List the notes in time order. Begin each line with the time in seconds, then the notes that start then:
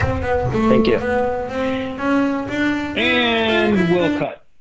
0.00 C4
0.21 B3
0.52 A3
0.99 B3
1.49 C4
1.98 C#4
2.48 D4
2.96 E4
3.47 F4
3.74 E4
3.99 D4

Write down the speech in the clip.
Thank you. And we'll cut.